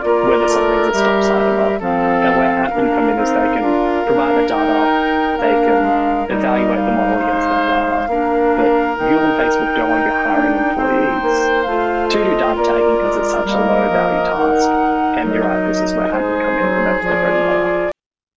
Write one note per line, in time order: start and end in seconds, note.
0.00 0.47 A#3
0.00 0.91 F4
0.00 1.79 A#4
0.00 0.90 D5
0.47 0.92 A3
0.91 1.80 G3
0.91 1.80 G4
0.91 1.81 E5
1.79 2.70 F3
1.79 2.70 C4
1.79 2.69 A4
1.79 4.50 F5
2.70 3.16 A#3
2.70 3.15 D4
2.70 7.17 A#4
3.15 3.59 C4
3.15 3.59 D#4
3.59 4.04 D4
3.59 4.06 F4
4.05 4.48 A#3
4.05 4.50 D4
4.48 5.38 D#4
4.48 5.39 D#4
4.48 5.37 G5
5.37 5.82 A#3
5.37 6.27 D4
5.37 6.26 F5
5.82 6.26 G#3
6.27 7.18 G3
6.27 8.06 D#4
6.27 6.75 D#5
6.75 8.97 F5
7.18 8.07 G#3
7.18 8.07 C5
8.07 8.96 A#3
8.07 8.95 D4
8.07 10.77 A#4
8.95 9.87 D#3
8.95 11.64 D#4
8.95 11.63 G5
9.87 10.31 D#4
10.31 10.76 D4
10.76 11.21 C4
10.76 12.56 C5
11.22 11.66 A#3
11.63 12.55 A3
11.63 13.46 F4
11.63 12.07 F5
12.09 12.54 D#5
12.56 13.01 A#3
12.56 16.13 A#4
12.56 13.46 D5
13.01 13.44 G#3
13.44 13.88 G3
13.44 14.33 A#3
13.44 14.34 D#5
13.89 14.33 F3
14.33 15.24 D#3
14.33 17.01 D#4
14.33 15.23 F#5
15.24 16.12 F#3
15.24 16.12 D#5
16.12 16.57 G#3
16.12 17.92 G#4
16.12 17.01 C5
16.61 17.01 F#3
17.01 17.90 F3
17.01 17.92 F4
17.01 17.92 D5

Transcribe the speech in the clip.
whether something's a stop sign or not. And where Appen come in is they can provide that data, they can evaluate the model against that data. But Google and Facebook don't want to be hiring employees to do data tagging because it's such a low value task. And you're right, this is where Appen come in, and that's their bread and butter.